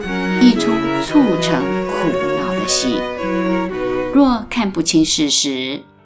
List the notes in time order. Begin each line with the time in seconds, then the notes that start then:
0.00 F#3 C#4 F#5
0.06 A#4
0.30 D#4
0.53 C#3 E4 G#4 E5
0.81 A#4
1.06 D#3 F#4 B4 D#5
1.35 E3
1.58 F#3 A#4 C#5
1.85 G#3 B4
2.11 A#3 C#5
2.39 F#3
2.65 B3 D#5
2.92 B4
3.17 F#3 E4 C#5
3.46 A#4
3.68 B2 D#4 F#4 B4